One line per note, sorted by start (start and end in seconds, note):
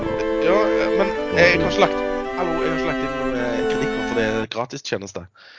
0.00 1.14 A3
0.00 1.11 E4
0.00 1.68 A4
0.00 1.15 C5
1.15 2.25 B3
1.15 2.26 D4
1.15 2.24 D5
1.70 3.37 G4
2.24 3.36 C4
2.24 4.44 C4
2.24 3.34 E5
3.34 4.44 A3
3.34 4.44 A4
3.34 4.44 F#5